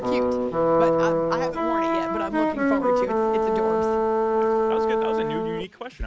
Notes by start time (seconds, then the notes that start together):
0.00 B2
0.51 E3
1.54 E4
2.31 D#4
2.55 C#4
2.80 B3
3.07 A3